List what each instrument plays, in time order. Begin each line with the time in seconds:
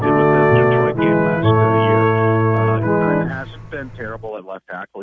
0.00 tuba D3, trombone A3, horn F#4, trumpet D5
0.50 tuba B2
0.94 tuba E3, trombone G#3, horn E4, trumpet B4
1.40 tuba A2, trombone A3, trumpet C#5
2.81 tuba E3, trombone G#3, trumpet B4
3.05 horn D4